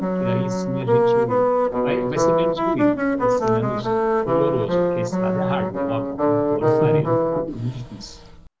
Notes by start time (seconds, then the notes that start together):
0.00 F#3
0.85 A#3
1.27 B3
1.70 B2
2.14 E3
2.55 E4
2.77 D4
2.96 C#4
3.19 B3
3.39 A3
3.61 G#3
3.83 A3
4.25 E3
4.67 F3
5.10 F#3
5.72 C#3
6.17 D3
6.60 D#3
7.03 E3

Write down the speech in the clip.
que aí sim a gente vai, vai ser menos doído, vai ser menos doloroso, porque a estrada é hard, óbvio, né? Hoje o varejo está muito difícil.